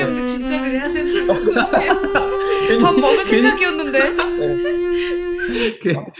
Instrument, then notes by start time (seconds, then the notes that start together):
viola
0.00 B3
0.40 C4
0.84 F4
1.66 G4
4.02 F4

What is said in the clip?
때문에 진짜 그래야 되는 것 같아요. 괜히, 밥 먹을 괜히- 생각이었는데 괜히,